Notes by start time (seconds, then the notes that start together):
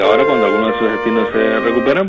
0.00 A3 F4 C5 F5
0.65 A#3 A#4 D5
1.31 C4 G4 C5 D#5